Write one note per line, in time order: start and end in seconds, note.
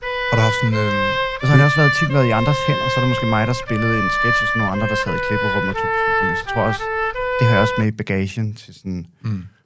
0.02 0.71 B4
0.71 1.39 C5
1.39 2.09 D5
2.09 3.66 C5
3.67 4.71 D5
4.73 5.05 C5
5.05 5.73 B4
5.73 6.43 A4
6.46 6.79 G4
6.79 7.14 A4
7.14 7.84 B4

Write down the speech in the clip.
Har du haft sådan... Og så har det også været, tit været i andres hænder, så er det måske mig, der spillede en sketch, og så nogle andre, der sad i klipperummet og tog beslutninger. Så tror jeg også, det har jeg også med i bagagen til sådan mm.